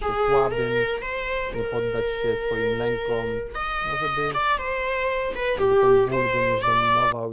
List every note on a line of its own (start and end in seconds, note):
0.01 0.50 G#4
0.50 1.01 A#4
1.01 1.52 C5
1.53 3.55 A#4
3.55 4.31 D#5
4.34 4.58 D5
4.58 5.34 C5
5.35 5.58 B4
5.58 6.09 G4
6.11 6.61 C5
6.61 7.12 D5